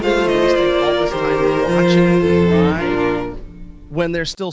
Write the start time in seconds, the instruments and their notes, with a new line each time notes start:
0.00 cello A3, viola F4, violin C5 F5
0.27 violin D#5
0.55 cello A#3, violin D5
0.85 violin A#4
1.09 cello D#3, viola G4, violin C5
1.67 cello F3, viola F4
2.20 cello F2, violin A4
2.49 viola D#4
2.76 cello A#2, viola D4, violin F4 A#4